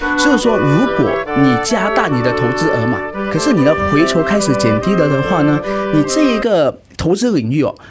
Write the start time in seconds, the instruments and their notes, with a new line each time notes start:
0.00 bassoon B3, clarinet D4, oboe F#4, flute B4
0.41 clarinet F#4, oboe B4, flute D5
0.82 bassoon E3, clarinet G4
1.04 oboe C#5, flute E5
1.24 bassoon D3, clarinet A4, oboe D5, flute F#5
1.67 bassoon A3, oboe C#5, flute E5
1.88 clarinet G4
2.05 bassoon D3, clarinet F#4, oboe A4, flute D5
3.13 bassoon G3, clarinet G4, oboe B4
3.33 bassoon A3, oboe C5
3.55 bassoon B3, oboe D5
3.77 bassoon G3
3.96 bassoon C4, flute E5
4.17 oboe C5
4.37 bassoon G3, oboe B4, flute D5
4.80 bassoon C4, oboe C5, flute D#5
5.00 flute D5
5.20 bassoon F3, clarinet A4
5.62 bassoon G3, clarinet G4, oboe B4
6.03 bassoon C4, oboe C5, flute D#5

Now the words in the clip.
所以说，如果你加大你的投资额嘛。可是你的回酬开始减低了的话呢，你这一个投资领域哦，